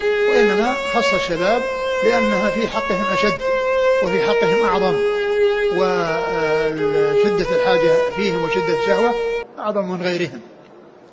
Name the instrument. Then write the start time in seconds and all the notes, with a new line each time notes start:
violin
0.00 G#4
0.63 C#5
1.35 C5
2.71 C#5
3.39 C5
4.06 A#4
4.69 G#4
6.05 A#4
6.77 G#4
7.43 B4
8.10 A#4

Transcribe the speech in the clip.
وإنما خص الشباب لأنها في حقهم أشد وفي حقهم أعظم وشدة الحاجة فيهم وشدة الشهوة أعظم من غيرهم.